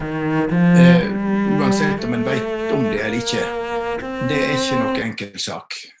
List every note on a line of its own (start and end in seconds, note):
0.00 0.49 D#3
0.50 1.00 F3
1.00 1.97 G3
1.97 2.97 A3
3.00 4.00 A#3
4.00 5.00 C4